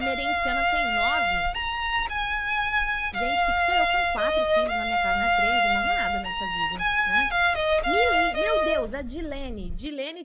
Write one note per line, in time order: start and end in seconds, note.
0.00 1.54 F5
1.54 2.06 A#5
2.09 3.13 G#5
3.13 4.17 F5
4.17 4.68 D#5
4.68 6.24 F5
6.24 6.76 A#5
6.79 7.30 G#5
7.30 7.55 F5
7.55 7.81 D#5
7.83 8.34 F5
8.34 8.86 D#5